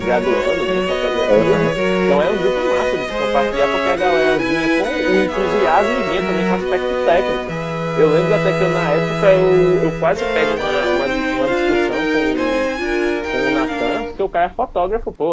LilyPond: <<
  \new Staff \with { instrumentName = "violin" } { \time 4/4 \tempo 4 = 136 cis''2 dis''4 cis''4~ | cis''4 dis''2. | e''4 fis''4 gis''4 fis''4 | e''2. dis''4~ |
dis''4 e''2.~ | e''2. f''4 | g''2 f''4 g''4 | gis''2 g''4 f''4 | }
  \new Staff \with { instrumentName = "violin" } { \time 4/4 ais'8 b'8 cis''4. b'4. | ais'4 b'2 c''4 | cis''4 b'2. | cis''2 ais'4 b'4~ |
b'1~ | b'2. c''4 | d''4 c''4. ais'4. | c''4 ais'2. | }
  \new Staff \with { instrumentName = "viola" } { \time 4/4 fis'2. gis'4 | fis'2. gis'4~ | gis'4 fis'4 e'4 dis'4 | gis'4 fis'2.~ |
fis'4 gis'2.~ | gis'2. ais'8 gis'8 | g'8 f'8 dis'4 f'4 dis'4~ | dis'4 f'4 dis'4 d'4 | }
  \new Staff \with { instrumentName = "cello" } { \time 4/4 fis8 gis8 ais8 fis8 b4 e4 | fis4 b2 gis4 | cis'4 dis'4 e'4 b4~ | b4 ais4 fis4 b4~ |
b4 e2.~ | e2. a4 | b4 c'4 d'4 dis'4 | c'4 d'4 dis'4 ais4 | }
>>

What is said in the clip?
graduando né, em fotografia. Uhum. Então era um grupo massa de se compartilhar, porque a galera vinha com o entusiasmo e vinha também com o aspecto técnico. Eu lembro até que eu, na época, eu, eu quase pego uma, uma, uma discussão com com o Natan, porque o cara é fotógrafo, pô,